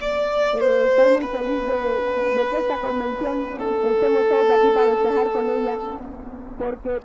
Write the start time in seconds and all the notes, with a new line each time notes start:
0.00 D5
0.60 C5
1.21 B4
3.58 A4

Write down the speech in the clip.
Eh, estoy muy feliz de, de que esta convención estemos todos aquí para festejar con ella, porque